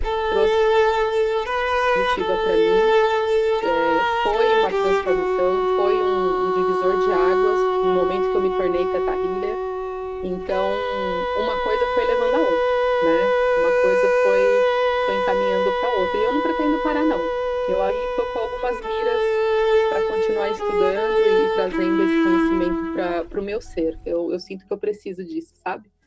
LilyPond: \new Staff \with { instrumentName = "violin" } { \time 4/4 \tempo 4 = 83 a'2 b'4 a'4~ | a'4 ais'4 a'8 g'8 fis'4~ | fis'1~ | fis'2~ fis'8 b'4.~ |
b'1~ | b'1~ | b'2 a'2~ | a'8 gis'8 a'4 e'2 | }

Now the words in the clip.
trouxe positiva para mim. É, foi uma transformação, foi um, um, divisor de águas no momento que eu me tornei Teta Healer. Então, uma coisa foi levando a outra, né? Uma coisa foi foi encaminhando para outra. E eu não pretendo parar não, Eu aí tô com algumas miras para continuar estudando e, e, trazendo esse conhecimento para o meu ser. Eu, eu sinto que eu preciso disso, sabe?